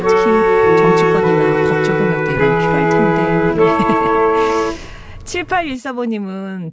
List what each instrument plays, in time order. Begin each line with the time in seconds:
0.00 tuba F#3, cello F#4, saxophone A4, trumpet C#5
0.62 tuba E3
1.20 tuba D#3, trumpet B4
2.36 tuba E3, cello E4, saxophone G#4
3.55 tuba A3, saxophone A4, trumpet C#5